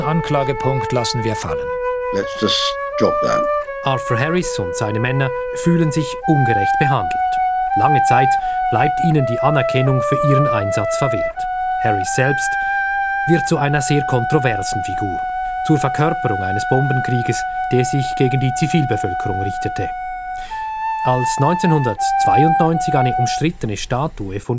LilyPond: \new Staff \with { instrumentName = "flute" } { \time 4/4 \tempo 4 = 82 a'2 b'4 cis''4 | d''4 cis''4 b'2~ | b'8 g''4 fis''4 g''4 fis''8~ | fis''8 e''4 d''4 e''4 fis''8~ |
fis''8 g''2 fis''4.~ | fis''1~ | fis''1 | a''2 g''4 fis''4 | }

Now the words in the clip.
Anklagepunkt lassen wir fallen. Arthur Harris und seine Männer fühlen sich ungerecht behandelt. Lange Zeit bleibt ihnen die Anerkennung für ihren Einsatz verwehrt. Harris selbst wird zu einer sehr kontroversen Figur, zur Verkörperung eines Bombenkrieges, der sich gegen die Zivilbevölkerung richtete. Als 1992 eine umstrittene Statue von